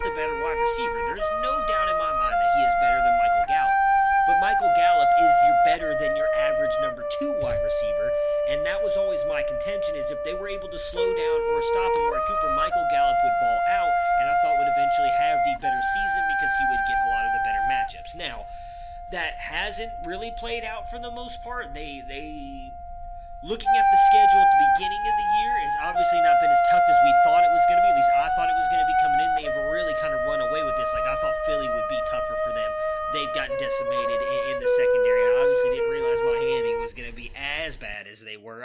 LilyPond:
\new Staff \with { instrumentName = "flute" } { \time 4/4 \tempo 4 = 52 ais'4 dis''4 f''4 g''4 | f''4 dis''4 d''2~ | d''4. ais'4 dis''8 f''4~ | f''4. g''2 f''8~ |
f''1~ | f''8 g''4 gis''4 f''4.~ | f''8 fis''4 dis''2~ dis''8~ | dis''4 cis''4 b'4 ais'4 | }